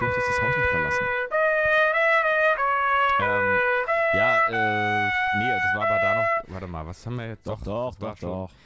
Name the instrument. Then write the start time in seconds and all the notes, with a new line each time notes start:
trumpet
0.00 B4
1.30 D#5
1.93 E5
2.23 D#5
2.57 C#5
3.21 B4
3.87 E5
4.52 F#5
5.80 E5